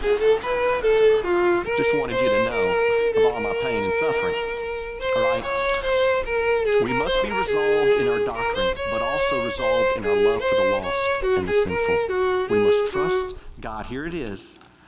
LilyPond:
\new Staff \with { instrumentName = "violin" } { \time 4/4 \tempo 4 = 144 gis'8 a'8 b'4 a'4 f'4 | ais'4 c''4 ais'4. a'8 | ais'1 | c''4 cis''4 c''4 ais'4 |
gis'8 ais'8 c''8 ais'8 gis'2 | ais'8 c''8 cis''2 c''4 | gis'4 c''4 cis''4 fis'8 gis'8 | ais'4 fis'4 gis'4 fis'4 | }